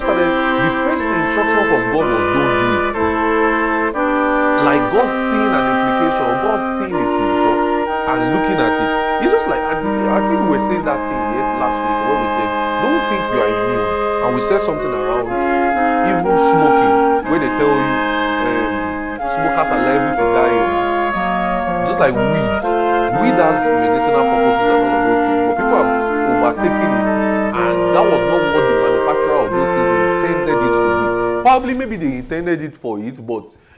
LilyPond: <<
  \new Staff \with { instrumentName = "flute" } { \time 4/4 \tempo 4 = 61 c''2 d''4 c''4 | d''4 dis''2 ais''4 | g''2 ais''4 gis''4~ | gis''4. dis''2 f''8~ |
f''8 g''4 gis''2 f''8~ | f''4. dis''8 cis''8 dis''8 f''4~ | f''2. dis''4 | d''4 c''2 d''4 | }
  \new Staff \with { instrumentName = "oboe" } { \time 4/4 g'4 a'4 b'4 a'4 | g'2. ais'4~ | ais'2. c''4~ | c''2.~ c''8 gis'8~ |
gis'8 ais'4 c''2 gis'8~ | gis'8 cis''2 ais'8 c''8 a'8 | ais'2 f'4 g'8 a'8 | ais'2 a'4 ais'4 | }
  \new Staff \with { instrumentName = "clarinet" } { \time 4/4 e'2 f'4 e'4 | d'4 c'2 f'4 | dis'1~ | dis'4. gis'4. fis'8 f'8 |
dis'8 cis'4 dis'2 cis'8 | dis'8 f'4 ais4 ais'8 f'8 dis'8~ | dis'8 c'8 d'4 c'8 d'8 dis'4 | f'4 g'4 f'2 | }
  \new Staff \with { instrumentName = "bassoon" } { \time 4/4 c'4 a4 gis4 a4 | b4 c'2 d'4 | dis'2 g4 gis4~ | gis2.~ gis8 cis'8 |
c'8 ais4 gis2 cis'8 | c'8 ais8 gis8 fis8 f8 g8 a8 f8 | ais2 a4 g4 | f4 dis4 f4 ais,4 | }
>>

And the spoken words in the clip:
started the first instruction from god was don't do it. Like god seeing an implication or god seeing a future and looking at it. It's just like i think we were saying that thing yes last week where we said don't think you are immune. And we said something around even smoking where they tell you um, smokers are liable to die young just like weed. Weed has medicinal purposes and all of those things but people have overtaken it and that was not what the manufacturer of those things intended it to be. Probably maybe they intended it for it but